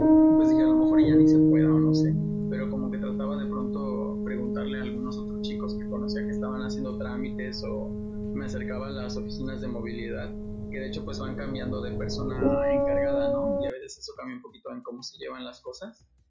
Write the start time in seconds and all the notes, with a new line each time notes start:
0.00 D#4
1.04 D#3
2.07 G#3
12.42 C#4